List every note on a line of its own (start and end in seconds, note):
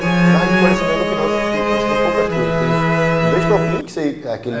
0.00 0.40 F3
0.00 3.81 G#4
0.00 1.52 C#5
0.00 0.76 G#5
0.40 0.77 F#3
0.77 2.28 G#3
0.77 2.29 D#5
1.53 2.29 C5
2.28 3.80 E3
2.28 3.81 B4
2.28 3.81 E5